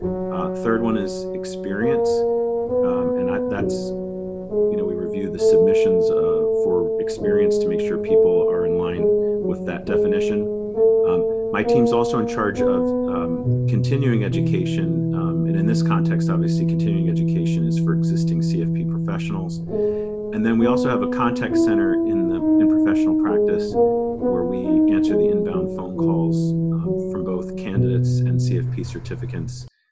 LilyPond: \new Staff \with { instrumentName = "tuba" } { \time 4/4 \tempo 4 = 67 fis2 ais4 b4 | fis4 gis4 a2 | gis4 a4 gis8 fis8 gis4 | a4 ais4 b4 b,4 |
e1~ | e2 gis4 b4 | e'4 dis'4 gis8 ais8 b8 dis'8 | gis8 fis8 e4 fis4 b,4 | }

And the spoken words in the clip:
Uh, third one is experience, um, and I, that's you know we review the submissions uh, for experience to make sure people are in line with that definition. Um, my team's also in charge of um, continuing education, um, and in this context, obviously, continuing education is for existing CFP professionals. And then we also have a contact center in the in professional practice where we answer the inbound phone calls um, from both candidates and CFP certificants,